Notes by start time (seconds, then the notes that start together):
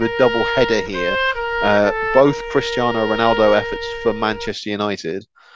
0.00 A#4
0.93 C5
1.35 A#4
1.83 A4
2.23 A#4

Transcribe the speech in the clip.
a double header here. Uh, both Cristiano Ronaldo efforts for Manchester United.